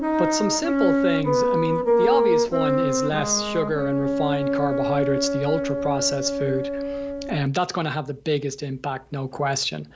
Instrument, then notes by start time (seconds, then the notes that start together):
bassoon
0.00 D#4
0.62 C#4
1.23 B3
1.84 A#3
2.51 C4
3.12 G#3
3.72 C#4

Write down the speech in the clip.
but some simple things, I mean, the obvious one is less sugar and refined carbohydrates, the ultra processed food. Um, that's going to have the biggest impact, no question.